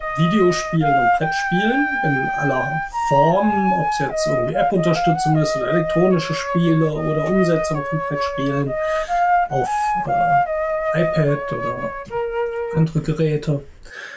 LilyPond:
\new Staff \with { instrumentName = "flute" } { \time 4/4 \tempo 4 = 149 dis''2 f''4 g''4~ | g''2.~ g''16 ais''8.~ | ais''16 gis''2 dis''4 f''8 dis''16~ | dis''16 f''8 fis''8 dis''2 cis''8.~ |
cis''4~ cis''16 dis''2 cis''8.~ | cis''4. dis''4 f''4 fis''8 | gis''4 f''4 dis''2 | cis''2 ais'2 | }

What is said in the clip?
Videospielen und Brettspielen in aller Form, ob es jetzt irgendwie App-Unterstützung ist oder elektronische Spiele oder Umsetzung von Brettspielen auf äh, iPad oder andere Geräte.